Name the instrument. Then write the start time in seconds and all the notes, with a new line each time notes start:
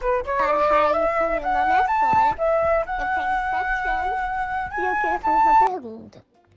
flute
0.01 B4
0.25 C#5
0.47 D5
0.93 E5
1.42 F#5
1.87 A5
2.38 E5
2.86 F#5
4.71 G#5
5.22 A5